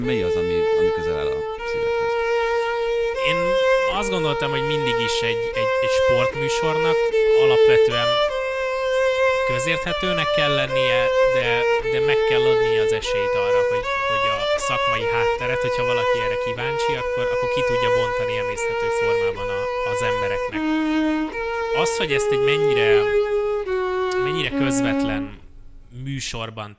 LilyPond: \new Staff \with { instrumentName = "violin" } { \time 4/4 \tempo 4 = 76 a'2 ais'2 | c''4 ais'2 c''4 | ais'4 a'4 d''8 c''4.~ | c''8 d''4 c''4 ais'8 a'4~ |
a'8 b'4 cis''8. d''16 cis''8 ais'8 b'8~ | b'4 ais'8 b'2 ais'8~ | ais'8 b'4. dis'4 ais'4 | gis'2 fis'4 cis'4 | }